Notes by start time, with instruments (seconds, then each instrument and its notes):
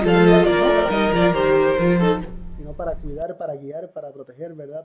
0.00 cello F3, viola F4, violin A4
0.07 violin F5
0.26 violin D#5
0.45 cello A#3, violin A#4 D5
0.65 cello A3
0.89 cello G3, viola D#4, violin D#5
1.12 cello F3, viola F4, violin D5
1.32 cello D#3, viola G4, violin C5
1.78 cello F3, viola F4
1.98 viola D#4, violin A4